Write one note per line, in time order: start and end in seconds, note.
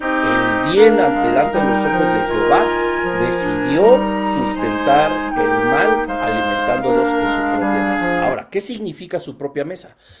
0.00 0.75 C4
0.00 0.73 D#4
0.00 0.76 G4
0.00 0.76 D#5
0.73 1.13 A#3
0.73 1.49 D4
0.73 4.54 A#4
0.73 1.52 F5
1.13 1.51 G#3
1.50 1.90 G3
1.50 2.26 D#4
1.50 2.27 G5
1.90 2.26 F3
2.26 3.02 D#3
2.26 3.39 F4
2.26 3.79 G#5
3.02 3.78 F3
3.39 3.77 D4
3.79 4.55 G3
3.79 6.84 D#4
3.79 4.55 A#5
4.54 5.32 G#3
4.54 5.30 C5
4.54 5.30 G#5
5.30 6.07 A#3
5.30 6.07 G4
5.30 6.06 G5
6.07 6.83 G#3
6.07 6.82 C5
6.07 8.34 F5
6.82 7.22 A#3
6.82 8.34 D4
6.82 7.58 A#4
7.22 7.60 G#3
7.60 7.98 G3
7.60 8.34 G#4
8.00 8.34 F3